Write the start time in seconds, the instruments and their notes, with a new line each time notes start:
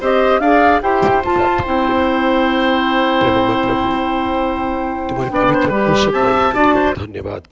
0.00 bassoon C4, clarinet G4, oboe C5, flute D#5
0.39 bassoon D4, clarinet G#4, oboe D5, flute F5
0.82 bassoon E4, clarinet G4, oboe C5, flute G5
1.23 clarinet F4, bassoon F4, flute A5
1.62 bassoon C4, clarinet E4, flute G5
5.29 bassoon B3, clarinet D4, oboe D5
5.53 oboe C5
5.68 bassoon G3, clarinet G4, oboe B4
6.11 bassoon C4, oboe E5, flute A5
6.53 bassoon D4, clarinet F#4, oboe D5
6.75 oboe C5